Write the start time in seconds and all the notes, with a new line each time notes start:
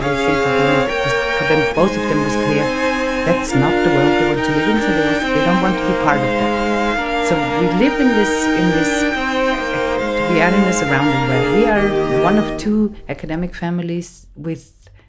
0.00 C#4 G#4 C#5 F5
0.43 C4
0.86 A#3 A#4 G5
1.73 G#3 D#4 C5 G#5
2.62 C4
3.47 D4 F4 A#4 F5
4.34 D#4 G5
4.78 D4
5.22 C4 C5
5.65 A#3
6.10 G#3 F5
6.95 A#3 D4 A#4
7.83 D#4 G5
8.70 D4
9.14 C4 C5
9.57 A#3
9.98 G#3 F5
10.86 A#3 D4 A#4
11.32 G#4
11.74 D#3 A#3 G4 D#5